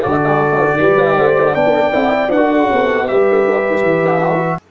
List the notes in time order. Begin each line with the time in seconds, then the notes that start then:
0.00 D3 F#4 A4 D5
0.78 G3 G4 B4
1.17 A3 C5
1.54 B3 D4 D5 G5
1.91 C4 E4
2.28 D4 F#5
2.36 F#4
2.71 B3 A4
3.07 G3 G4 B4 E5
3.83 E3
4.20 F#4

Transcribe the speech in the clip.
ela tava fazendo aquela torta lá pro, pra doar pro hospital.